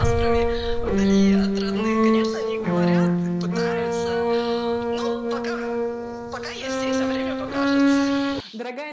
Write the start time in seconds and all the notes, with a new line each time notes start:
0.00 A#3
0.89 G3
1.77 A3
2.65 F3
3.52 A#3
6.61 C4
7.50 C#4